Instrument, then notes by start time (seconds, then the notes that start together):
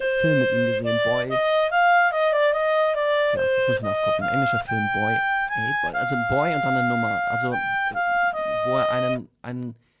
clarinet
0.00 C5
0.84 D5
1.29 D#5
1.70 F5
2.12 D#5
2.32 D5
2.53 D#5
2.95 D5
3.36 C5
3.82 D#5
4.20 F5
4.66 G5
5.48 G#5
5.93 F5
7.50 G5
7.93 F5
8.32 D#5